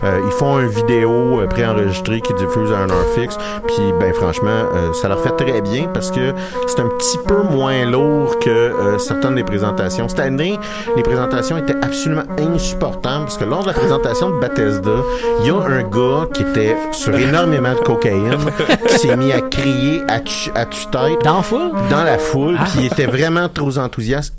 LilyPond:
\new Staff \with { instrumentName = "bassoon" } { \time 4/4 \tempo 4 = 83 b4 ais4 fis4 b4 | ais8 gis8 ais4 b4 e4 | fis4 b4 fis8 gis8 ais4 | b8 cis'8 fis4. gis8 ais8 c'8 |
cis'4 fis4 gis4 ais8 b8 | cis'8 b8 ais8 fis8 b8 cis'8 dis'8 cis'8 | c'8 ais8 gis4 ais8 c'8 cis'4 | gis4 ais8 gis8 g8 dis8 gis4 | }